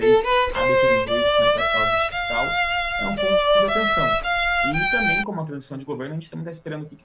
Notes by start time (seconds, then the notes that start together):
0.00 A4
0.24 B4
0.54 C5
1.07 D5
1.58 E5
2.11 F5
3.17 D5
3.68 E5
4.23 F5
4.73 G5